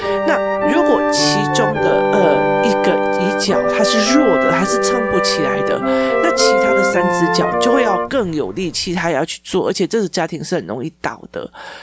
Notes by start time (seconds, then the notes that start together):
0.00 G3 G4 D5 A#5
0.60 D4 A5
1.16 D3 F#4
1.49 C5
1.73 G3 D4 B4 G5
3.48 B3 G4 D5
4.04 C4 C5 E5
4.62 G3 B4 D5
5.79 C4 C5 E5
6.08 A#3
6.35 A3 C4 F5
6.65 G3
6.93 F3 F4 A5
7.23 A4
7.40 D#5
7.50 A#3 A#4 D5